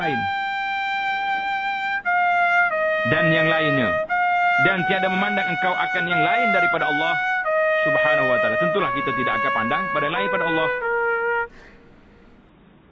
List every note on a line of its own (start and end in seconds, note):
0.00 2.02 G5
2.04 2.70 F5
2.70 4.05 D#5
4.08 4.76 F5
4.76 6.09 F#5
6.09 6.77 F5
6.78 7.44 F#5
7.44 8.78 D#5
8.78 10.12 C#5
10.14 10.81 B4
10.81 11.49 A#4